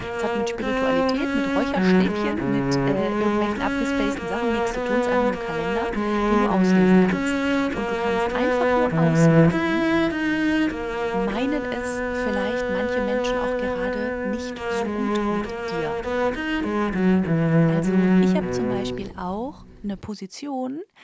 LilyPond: \new Staff \with { instrumentName = "cello" } { \time 4/4 \tempo 4 = 101 ais4 c'4 cis'4 fis8 gis8 | cis4 gis4 cis'4 ais4 | b4 ais4 gis4 fis4 | cis'4 ais4 b4 e4 |
e'4 dis'4 ais4 b4~ | b1~ | b8 ais8 gis4 ais4 b8 dis'8 | gis8 fis8 e4 fis4 b,4 | }